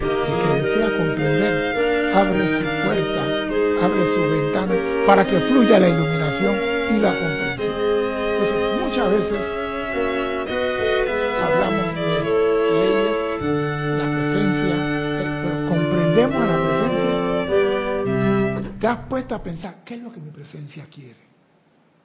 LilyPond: <<
  \new Staff \with { instrumentName = "violin" } { \time 4/4 \tempo 4 = 103 dis''2 f''2 | g''8 f''8 dis''4 c''2 | ais'4 dis''4 f''2 | fis''4 dis''2. |
e''2 dis''4 e''4~ | e''8 d''8 cis''2 fis''4~ | fis''2. d''4 | e''4 d''2 e''4 | }
  \new Staff \with { instrumentName = "clarinet" } { \time 4/4 g'8 gis'8 ais'4 c''4 ais'4~ | ais'2 gis'2 | g'4 gis'2 ais'4~ | ais'4 gis'2.~ |
gis'4 fis'4 b'2 | a'8 gis'8 a'2.~ | a'2. f'4 | g'4 a'4 g'2 | }
  \new Staff \with { instrumentName = "cello" } { \time 4/4 ais4 dis'2 d'4 | dis'8 d'8 dis'2. | cis'4 dis'4 cis'2~ | cis'4 c'2. |
cis'2 fis'4 b4 | e'2. d'4~ | d'1 | c'2 b4 g4 | }
  \new Staff \with { instrumentName = "tuba" } { \time 4/4 dis8 f8 g4 gis4 ais4 | dis4 g4 gis2 | ais4 c'4 cis'4 ais4 | fis4 gis2. |
cis'4 ais4 b8 a8 gis8 fis8 | e4 a2 d4~ | d1 | e4 f4 g4 c4 | }
>>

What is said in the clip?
El que desea comprender abre su puerta, abre su ventana para que fluya la iluminación y la comprensión. Entonces, muchas veces hablamos de leyes, la presencia, eh, pero comprendemos a la presencia. ¿Te has puesto a pensar qué es lo que mi presencia quiere?